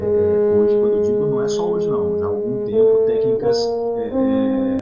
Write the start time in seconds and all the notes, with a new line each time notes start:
0.00 G#3
2.71 A3
3.41 A#3
4.11 C4